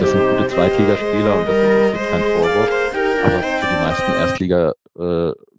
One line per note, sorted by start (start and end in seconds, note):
0.00 0.50 C3
0.00 0.48 D#4
0.00 0.49 G4
0.00 0.49 C5
0.48 0.70 C4
0.48 0.97 G4
0.48 1.46 C5
0.48 2.44 D#5
0.70 0.95 A#3
0.98 1.46 G#3
0.98 1.44 G#4
1.44 1.93 G3
1.44 1.93 A#4
1.44 1.94 A#4
1.93 2.41 G#3
1.93 2.92 G#4
1.93 2.43 C5
2.43 2.92 A#3
2.43 2.67 D5
2.43 2.91 F5
2.70 2.94 C5
2.91 3.16 D#4
2.91 3.16 G4
2.91 3.43 A#4
2.91 4.38 G5
3.16 3.41 D4
3.16 3.39 F4
3.39 4.38 C4
3.39 3.64 D#4
3.39 3.61 C5
3.61 3.89 D4
3.61 3.86 D5
3.89 4.38 C4
3.89 4.38 D#5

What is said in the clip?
Das sind gute Zweitligaspieler und das ist, ist jetzt kein Vorwurf. Aber für die meisten Erstliga äh,